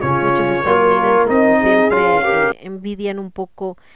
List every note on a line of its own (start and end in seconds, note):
0.00 0.65 C#3
0.00 0.64 C#4
0.00 0.64 F4
0.00 1.26 C#5
0.65 1.29 A#3
0.65 1.27 F4
0.65 1.59 A#4
1.27 1.89 C4
1.27 1.90 D#4
1.27 1.90 D#5
1.59 2.22 G#4
1.89 2.52 C#4
1.89 2.22 F4
1.89 2.52 F5
2.23 2.52 G4
2.23 2.52 A#4